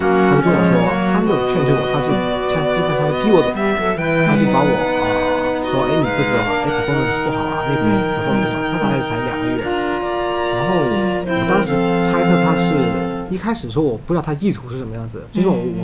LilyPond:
<<
  \new Staff \with { instrumentName = "violin" } { \time 4/4 \tempo 4 = 144 fis'4 cis''2 dis''4~ | dis''4 d''2~ d''8 dis''8~ | dis''8 e''4 g''4 fis''4.~ | fis''4. dis''4 f''4. |
fis''4. g''2~ g''8~ | g''2. ais''4~ | ais''2. g''4 | f''1 | }
  \new Staff \with { instrumentName = "clarinet" } { \time 4/4 cis'2 fis'2~ | fis'1~ | fis'8 g'8 a'8 b'2~ b'8~ | b'4. fis'4 b'4 ais'8~ |
ais'1~ | ais'1 | d''2. c''8 ais'8 | a'1 | }
  \new Staff \with { instrumentName = "saxophone" } { \time 4/4 ais4 gis4 ais4 b4~ | b1~ | b4. e'4 dis'4.~ | dis'2.~ dis'8 d'8~ |
d'8 dis'2.~ dis'8~ | dis'2. f'4~ | f'2. e'4 | c'1 | }
  \new Staff \with { instrumentName = "cello" } { \time 4/4 fis4 f4 fis4 b,4~ | b,2 b2~ | b8 g8 fis8 e4 b4.~ | b2~ b8 gis4 ais8~ |
ais8 dis2.~ dis8~ | dis2 dis'4 d'4 | ais2. c'4 | f1 | }
>>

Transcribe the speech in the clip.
他就跟我说他没有劝退我，他是嗯。像基本上是逼我走。他就把嗯我啊、呃说，哎，你这个哎 performance 不好啊，那部嗯 performance 不好。嗯他来了才两个月，然后嗯我当时猜测他是一开始说我不知道他意图是什么样子，就是我嗯。